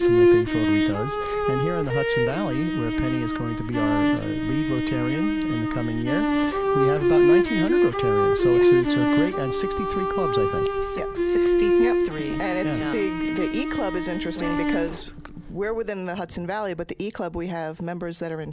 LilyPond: \new Staff \with { instrumentName = "viola" } { \time 4/4 \tempo 4 = 129 f'4 dis'4 gis'2 | ais'4 dis'2. | d'4 dis'2.~ | dis'4 d'4 g'4 f'4 |
dis'8 f'8 g'4 f'4 d'4 | g'1 | f'2 dis'2~ | dis'2. d'4 | }